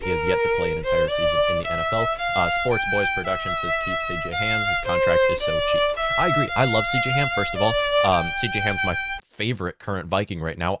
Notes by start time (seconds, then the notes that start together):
0.01 A#4
0.83 C5
1.07 D5
1.64 E5
2.17 F5
2.70 G5
3.24 E5
4.31 F5
4.84 C5
5.40 D5
5.96 E5
6.47 F5
7.55 D5
8.11 G5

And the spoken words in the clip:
He has yet to play an entire season in the NFL. Uh, Sports Boys Production says keep CJ Ham. His contract is so cheap. I agree. I love CJ Ham. First of all, um, CJ Ham's my favorite current Viking right now.